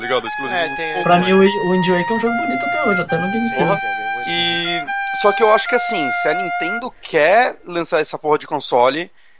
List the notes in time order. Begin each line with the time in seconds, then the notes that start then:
0.00 F#5
0.24 G#5
1.44 A#5
2.25 F5
3.07 G5
4.64 F5
4.86 G5
5.65 F5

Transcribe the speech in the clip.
ligado? Exclusivo. É, tem Pra mim, o, o Wind Waker é um jogo bonito até hoje, até no GameCube. Sim, é bem bonito. E. Só que eu acho que assim, se a Nintendo quer lançar essa porra de console.